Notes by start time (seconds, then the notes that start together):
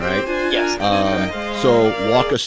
0.00 C4 G4 C5 G5
0.26 D4 F4 G#5
0.53 A#4
0.79 C4 D#4 D#5 G5
0.90 G#5
1.04 A#3 G5
1.28 G#3 C5 F5
1.83 A#3 A#4 D5
2.12 G#4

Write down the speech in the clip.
right. Yes. Um, correct. so walk us